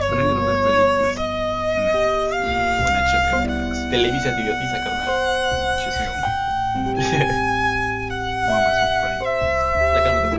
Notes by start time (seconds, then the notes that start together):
0.00 C#5
1.16 D#5
2.32 F5
3.48 F#5
6.95 G#5
8.10 F#5
9.25 E5